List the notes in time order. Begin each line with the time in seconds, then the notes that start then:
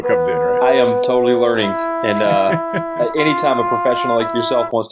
0.02 B3
1.58 E4
3.16 F4
4.19 E4